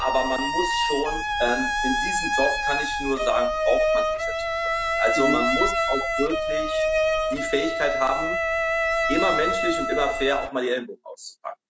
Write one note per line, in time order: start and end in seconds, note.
0.00 1.04 A#5
1.04 3.15 G#5
3.16 4.18 D#5
4.18 6.29 E5
6.30 7.35 D#5
7.36 10.49 E5